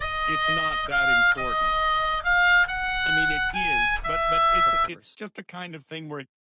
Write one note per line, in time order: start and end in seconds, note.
0.00 0.90 D#5
0.90 1.35 F5
1.36 2.23 D#5
2.23 2.67 F5
2.67 3.53 F#5
3.53 3.98 G#5
4.03 4.88 E5